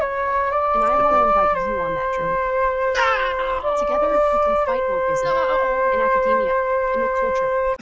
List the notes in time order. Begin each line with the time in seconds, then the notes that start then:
0.00 C#5
0.51 D5
1.54 C5
3.62 D5
4.66 C5